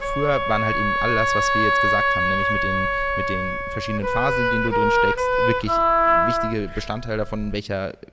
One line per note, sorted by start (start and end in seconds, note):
0.00 4.01 C#5
4.02 4.71 B4
4.71 5.16 A#4
5.16 5.62 B4
5.66 6.58 E4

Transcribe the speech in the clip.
Früher waren halt eben all das, was wir jetzt gesagt haben, nämlich mit den, mit den verschiedenen Phasen, in denen du drin steckst, wirklich wichtige Bestandteil davon, in welcher